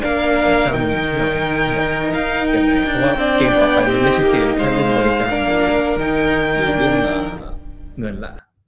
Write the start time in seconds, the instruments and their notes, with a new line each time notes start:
0.00 cello A#3, viola D4, violin A#4 F5
0.72 cello D#3, viola D#4, violin G5
2.13 cello D#4, violin F5
2.46 violin G5
2.85 cello D4
3.15 cello C4, viola D4, violin D5
3.53 cello B3
3.85 cello C4, viola D#4, violin G4
4.22 cello A#3
4.57 cello G#3, violin C5 F5
5.27 cello A#3, viola D4, violin A#4
5.96 cello D#3, viola D#4, violin G5
6.65 viola D4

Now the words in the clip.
ของเจ้าหนึ่งอยู่ที่เราทั้งหมดยังไง เพราะว่าเกมต่อไปมันไม่ใช่เกมแค่เรื่องบริการหรือหรือเรื่องเอเงินละ